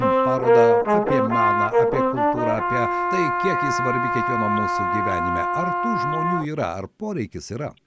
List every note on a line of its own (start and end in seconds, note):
0.00 0.41 C4
0.43 0.85 A#3
0.85 1.06 G#3
1.08 1.29 C4
1.30 1.71 F4
1.71 1.92 A#3
1.93 2.15 C4
2.15 2.36 D4
2.36 2.58 D#4
2.58 6.44 F4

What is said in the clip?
parodą, apie meną, apie kultūrą, apie tai, kiek jis svarbi kiekvieno mūsų gyvenime. Ar tų žmonių yra, ar poreikis yra?